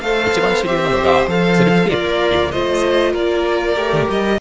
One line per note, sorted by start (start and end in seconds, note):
0.00 0.31 A3
0.00 0.65 A4
0.00 1.89 C5
0.00 0.63 F5
0.32 0.63 B3
0.64 1.26 C4
0.64 1.28 G4
0.64 1.28 E5
1.26 1.89 F3
1.26 1.89 A4
1.26 1.89 F5
1.89 2.52 A#3
1.89 2.51 F4
1.89 2.51 A#4
1.89 2.51 D5
2.51 3.13 A3
2.51 3.75 F4
2.51 3.12 C5
2.51 3.13 D#5
3.12 3.76 A#3
3.12 4.37 A#4
3.12 4.08 D5
3.75 4.07 A3
3.75 4.38 G4
4.09 4.38 G3
4.09 4.38 D#5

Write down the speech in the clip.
一番主流なのがセルフテープっていうものなんですよ。うん